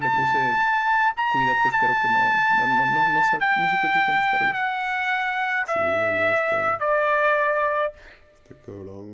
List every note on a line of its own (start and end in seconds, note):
0.00 1.13 A5
1.16 1.72 A#5
1.72 3.40 A5
3.40 4.53 G5
4.53 5.66 F#5
5.67 6.80 E5
6.80 7.93 D5